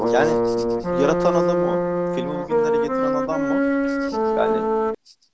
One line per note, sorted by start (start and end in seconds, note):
0.00 0.82 A#2
0.83 2.47 F3
2.48 2.87 A#3
2.87 3.28 C4
3.30 4.11 C#4
4.11 4.93 A3